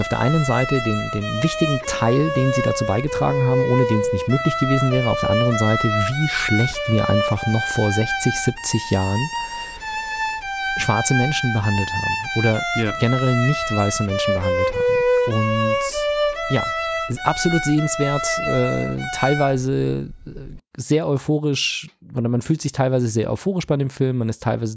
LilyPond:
\new Staff \with { instrumentName = "violin" } { \time 4/4 \tempo 4 = 98 e''2 dis''4 cis''4~ | cis''4 b'2 e''4 | d''4 e''4 fis''4 d''4 | g''2 ais''2 |
a''4 g''2 a''4 | g''8 f''8 e''2 d''8 c''8 | b'4 cis''4 d''8. e''4~ e''16 | fis''4 e''2 fis''4 | }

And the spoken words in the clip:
Auf der einen Seite den, den wichtigen Teil, den sie dazu beigetragen haben, ohne den es nicht möglich gewesen wäre. Auf der anderen Seite, wie schlecht wir einfach noch vor 60, 70 Jahren schwarze Menschen behandelt haben oder Ja. generell nicht weiße Menschen behandelt haben. Und ja, absolut sehenswert, äh, teilweise äh, sehr euphorisch, oder man fühlt sich teilweise sehr euphorisch bei dem Film, man ist teilweise